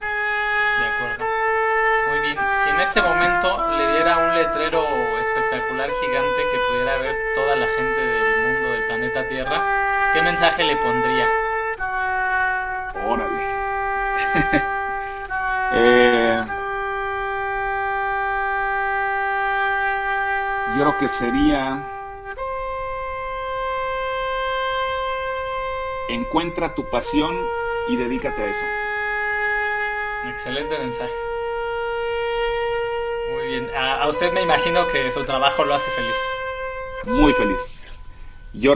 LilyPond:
\new Staff \with { instrumentName = "oboe" } { \time 4/4 \tempo 4 = 51 gis'4 a'4 g'8 f'8 e'4 | a'4 b'4 a'2 | g'4 a'4 fis'4 g'4~ | g'4 fis'4 g'2~ |
g'2. c''4~ | c''2. ais'4 | gis'2 ais'2~ | ais'4 b'4 c''4. b'8 | }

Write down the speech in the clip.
De acuerdo. Muy bien. Si en este momento le diera un letrero espectacular gigante que pudiera ver toda la gente del mundo, del planeta Tierra, ¿qué mensaje le pondría? Órale. Eh, yo creo que sería Encuentra tu pasión y dedícate a eso. Excelente mensaje. Muy bien. A, usted me imagino que su trabajo lo hace feliz. Muy feliz. Yo